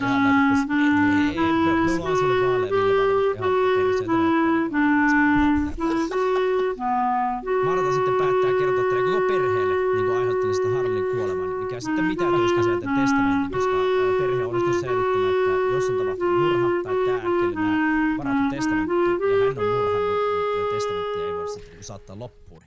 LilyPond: \new Staff \with { instrumentName = "clarinet" } { \time 4/4 \tempo 4 = 89 cis'4 d'4 e'4 fis'4 | g'4 fis'4 e'4 d'4~ | d'8 e'8 fis'4 b4 fis'4~ | fis'1~ |
fis'4. dis'8 f'4 cis'4 | fis'4. f'8 fis'2 | f'4 fis'8 f'8 dis'4 cis'8 dis'8 | f'8 g'8 gis'2. | }